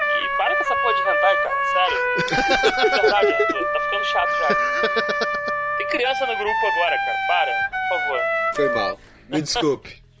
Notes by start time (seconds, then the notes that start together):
0.00 D5
0.21 C#5
0.44 D5
0.65 C#5
1.04 D5
1.48 C#5
1.87 B4
2.30 G5
2.70 F#5
3.15 E5
3.54 D5
6.03 G5
6.46 A5
6.86 G5
7.71 F#5
8.13 E5
8.55 D5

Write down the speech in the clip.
E para com essa porra de hentai, cara, sério. De verdade, Arthur, tá ficando chato já. Tem criança no grupo agora, cara, para, por favor. Foi mal. Me desculpe.